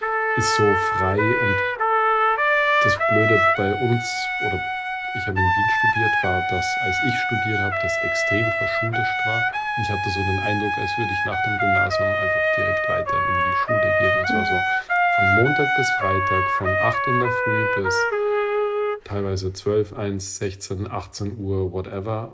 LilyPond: \new Staff \with { instrumentName = "trumpet" } { \time 4/4 \tempo 4 = 101 a'2 b'4 a'4 | d''4 e''4 fis''2~ | fis''4 a''4 gis''8 fis''4.~ | fis''4 e''2 fis''4 |
gis''2. fis''8 f''8 | dis''2 cis''4 dis''4 | fis''4 f''4 fis''4 cis''4 | dis''8 cis''8 b'4 ais'8 gis'4. | }